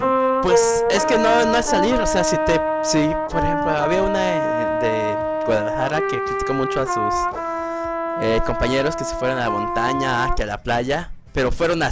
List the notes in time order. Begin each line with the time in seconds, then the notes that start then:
0.00 C4
0.47 A#3
0.96 D#4
1.65 D4
1.89 D#4
3.31 D4
3.80 D#4
5.93 G4
6.86 F4
7.34 E4
9.45 F4